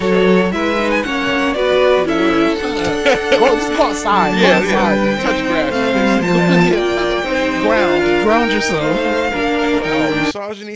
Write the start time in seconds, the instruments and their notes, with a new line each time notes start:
0.00 cello F#3, viola F#4, violin A4 C#5
0.51 cello G#3, viola E4, violin B4 E5
0.78 viola D#4
0.90 violin G#5
1.02 cello A#3, viola C#4, violin C#5 F#5
1.53 cello B3, viola F#4, violin B4 D5
2.05 cello C#4, viola E4, violin A4 E5
2.55 viola D4, cello D4, violin F#5
4.11 cello F#3, violin A5
4.65 cello G3, violin B4 G5
5.16 cello C4, viola D#4, violin C5
5.68 cello A3, viola C4, violin F5
5.94 cello G3
6.20 cello F3, viola F4, violin A5
6.71 cello A#3, violin D5 G5
7.22 cello C4, viola D#4, violin C5
7.74 cello D4, viola F4, violin F5
7.99 violin A#4
8.27 viola D#4, cello D#4, violin G5
8.79 cello A3, violin C5 F5
9.30 cello A#3, viola D4, violin A#4
9.82 cello D#3, viola D#4, violin G5
10.09 viola D4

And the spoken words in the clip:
Shut up, Monique. Word, shut up. go just go outside. go outside, nigga. Touch grass as they say Go- now. yeah, touch Fuck outta here. ground, ground yourself. Like, oh, misogyny.